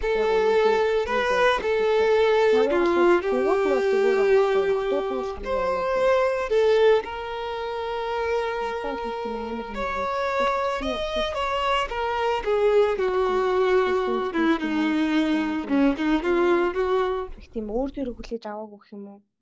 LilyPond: \new Staff \with { instrumentName = "violin" } { \time 4/4 \tempo 4 = 111 a'2 b'4 a'4~ | a'4 f'4 g'2~ | g'2 c''2 | a'4 ais'2.~ |
ais'2 cis''2 | dis''4 cis''4 ais'4 gis'4 | fis'2~ fis'8 e'8 dis'4~ | dis'4 cis'8 dis'8 f'4 fis'4 | }